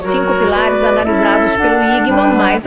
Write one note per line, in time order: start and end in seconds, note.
0.00 0.53 F#3
0.00 1.03 F#4
0.00 0.51 A#4
0.00 0.52 C#5
0.51 1.05 B3
0.51 1.03 B4
0.51 1.04 D5
1.03 1.57 C#4
1.03 1.55 E4
1.03 2.08 A4
1.03 1.56 E5
1.57 2.60 D4
1.57 2.07 D4
1.57 2.08 F#5
2.07 2.59 G3
2.07 2.60 B4
2.07 2.32 G5
2.32 2.58 F#5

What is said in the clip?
cinco pilares analisados pelo IGMA, mais